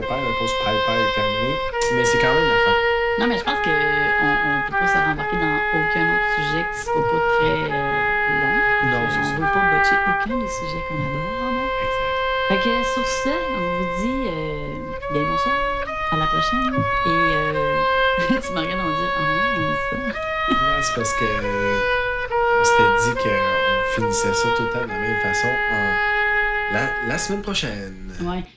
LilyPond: \new Staff \with { instrumentName = "oboe" } { \time 4/4 \tempo 4 = 70 c''2 ais'2 | gis'4. g'8 gis'2 | ais'4 gis'2 g'4 | c''1~ |
c''4. cis''4 dis''4 cis''8~ | cis''8 c''4 cis''2 dis''8~ | dis''8 cis''8 b'4 ais'4 c''4 | ais'4 gis'2. | }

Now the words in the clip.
La pause pie est terminée, mais c'est quand même la fin. Non, mais je pense qu'on on peut pas se rembarquer dans aucun autre sujet qui sera pas très euh, long. Non, c'est on ça. veut pas botcher aucun des sujets qu'on aborde. Exact. Fait que sur ce, on vous dit euh, bien le bonsoir, à la prochaine. Et euh, tu me regardes, on va dire Ah ouais, on dit ça. Non, c'est parce que on s'était dit qu'on finissait ça tout le temps de la même façon en la, la semaine prochaine. Ouais.